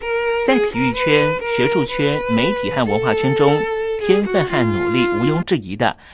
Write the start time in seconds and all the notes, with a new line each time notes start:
0.01 A#4
0.47 G#4
0.73 A#4
0.93 B4
1.39 A#4
1.87 B4
2.85 A4
3.99 G#4
4.25 F#4
4.49 F4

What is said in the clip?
在体育圈、学术圈、媒体和文化圈中。天分和努力毋庸置疑的，